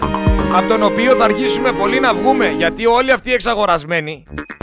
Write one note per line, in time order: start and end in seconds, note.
0.00 0.70 G3
0.00 1.40 D#4
0.00 1.05 A#4
0.00 0.35 D#5
0.37 0.70 C#5
0.70 1.38 G#3
0.70 1.40 C5
1.05 1.75 G#4
1.38 2.08 D#3
1.38 2.10 C#4
1.38 2.07 A#4
1.76 2.08 G4
2.07 2.80 G#2
2.07 2.80 C4
2.07 2.78 D#4
2.07 2.77 G#4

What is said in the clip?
από τον οποίο θα αρχίσουμε πολύ να βγούμε γιατί όλοι αυτοί οι εξαγορασμένοι